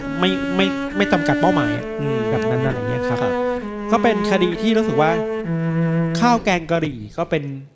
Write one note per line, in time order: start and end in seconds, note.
0.00 0.91 C#4
0.91 1.79 D4
1.79 2.70 A3
2.71 3.61 B3
3.61 4.52 G#3
4.54 5.44 A3
5.44 6.35 E3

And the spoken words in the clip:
ไม่ไม่ไม่จำกัดเป้าหมายอะอืมแบบนั้นอะไรเงี้ยครับครับก็เป็นคดีที่รู้สึกว่าข้าวแกงกะหรี่ก็เป็น